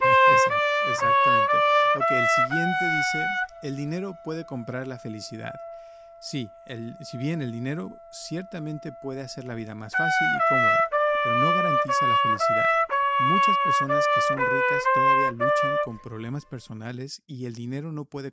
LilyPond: \new Staff \with { instrumentName = "trumpet" } { \time 4/4 \tempo 4 = 121 c''4 d''4 cis''4 d''4 | e''4 fis''2 e''4~ | e''1~ | e''1~ |
e''1 | fis''4 e''4 d''2 | cis''4 e''4 cis''2 | d''4 b'4 c''4 d''4 | }